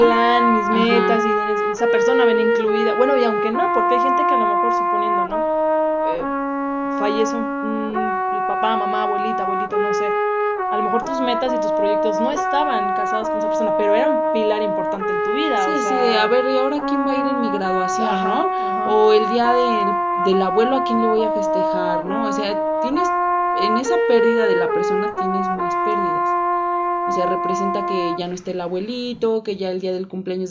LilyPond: \new Staff \with { instrumentName = "trombone" } { \time 4/4 \tempo 4 = 68 f'4 gis'4 ais'4 gis'4 | f'2 dis'4 cis'4~ | cis'4 fis'2 gis'4 | fis'8 e'8 dis'4 fis'4 dis'4~ |
dis'4 gis'2 cis'4 | fis'2 f'4 fis'8 f'8 | dis'4 cis'8 dis'8 f'4 ais'4 | gis'8 fis'8 f'2. | }